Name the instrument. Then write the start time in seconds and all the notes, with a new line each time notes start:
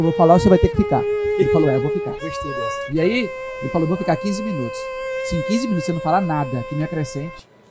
violin
0.00 A#4
0.74 G#4
2.18 C#5
2.96 C5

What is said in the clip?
eu vou falar, o senhor vai ter que ficar. Ele falou, é, eu vou ficar. Gostei dessa. E aí, ele falou, vou ficar 15 minutos. Se em 15 minutos você não falar nada que não é crescente,